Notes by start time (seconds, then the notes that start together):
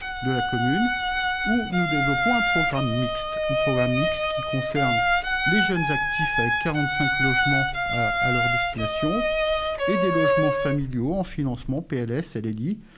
0.00 F#5
1.72 F5
2.74 D#5
4.75 F5
5.23 F#5
5.75 G#5
6.73 F#5
7.73 F5
8.78 D#5
9.78 C#5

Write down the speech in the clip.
de la commune, où nous développons un programme mixte. Un programme mixte qui concerne les jeunes actifs avec 45 logements à, leur destination et des logements familiaux en financement PLS, LLI.